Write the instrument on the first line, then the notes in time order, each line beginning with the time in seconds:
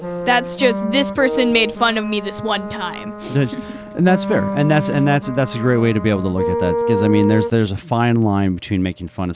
bassoon
0.00 F3
0.58 G3
1.16 D#3
1.74 G#3
4.04 G3
5.21 G#3
6.35 A#3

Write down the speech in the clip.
That's just this person made fun of me this one time. That's- and that's fair and that's and that's that's a great way to be able to look at that because i mean there's there's a fine line between making fun of